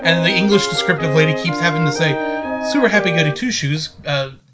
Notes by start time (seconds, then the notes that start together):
0.00 C4 D#4 C5 G#5
0.27 A#4 G5
0.49 C#4 F4 G#4 F5
0.74 G4 A#4
0.97 C4 G#4 C5 D#5
1.46 D4 F4 A#4 F5
1.95 D#4 G5
2.18 D4
2.42 C4 D#5 G#5
2.89 A#3 G4 D5 G5